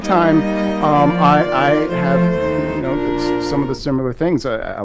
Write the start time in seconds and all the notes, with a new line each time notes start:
0.00 G3 A#3 D#4 D#5
0.93 F3 F4 D5
1.44 D#3
1.87 F3 A3 C5
2.35 D#2 D#4
2.81 A#2 F3 D4 A#4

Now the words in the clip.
time um, I, I have you know some of the similar things a, a